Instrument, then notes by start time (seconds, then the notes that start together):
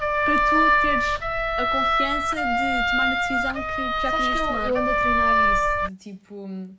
oboe
0.00 D5
1.20 E5
2.35 F5
3.54 D#5
4.74 D5